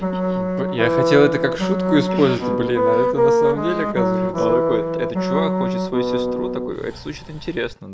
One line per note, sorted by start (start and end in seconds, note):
0.00 0.76 F#3
0.76 1.55 E3
1.59 2.38 F#3
2.38 2.73 B2
2.73 3.13 B3
3.15 3.55 A#3
3.55 3.94 G#3
3.94 4.32 F#3
4.32 5.11 E3
5.14 5.91 F#3
5.91 6.70 B2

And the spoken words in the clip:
Я хотел это как шутку использовать, блин, а это на самом деле оказывается. Он такой, этот чувак хочет свою сестру, такой, это звучит интересно,